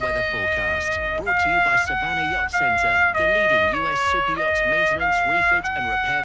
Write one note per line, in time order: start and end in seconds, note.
0.00 1.24 D#5
1.25 1.86 F5
1.86 2.48 F#5
2.52 3.13 F5
3.13 3.73 D#5
3.73 4.35 C#5
4.36 4.98 D#5
4.99 5.62 F5
5.63 6.24 F#5